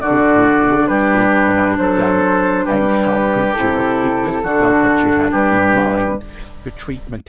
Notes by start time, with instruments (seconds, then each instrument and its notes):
0.00 bassoon D3, clarinet D4, oboe F#4, flute D5
0.87 bassoon G3, oboe G4, flute B4
1.77 bassoon F#3, oboe A4, flute C5
2.65 bassoon G3, oboe G4, flute B4
3.53 bassoon C3, clarinet E4, flute A4
4.43 bassoon D3, clarinet D4, oboe F#4
5.31 bassoon G3, oboe G4, flute B4